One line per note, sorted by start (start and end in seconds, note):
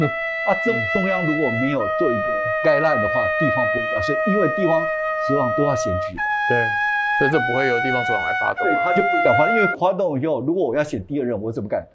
0.00 1.78 E5
1.78 6.13 D#5
6.16 7.33 G#5
7.33 8.53 F#5
8.56 9.75 F5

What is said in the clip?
啊，中嗯中央如果没有做一个概览的话，地方不会加税，因为地方实际上都要选举了。对，所以这不会由地方首长来发动啊，对，他就不会敢发，因为发动以后，如果我要选第二任，我怎么敢？